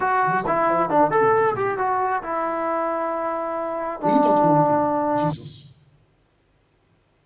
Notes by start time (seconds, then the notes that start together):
0.00 F#4
0.46 E4
0.89 D4
1.10 A4
1.56 G4
1.78 F#4
2.22 E4
4.00 D4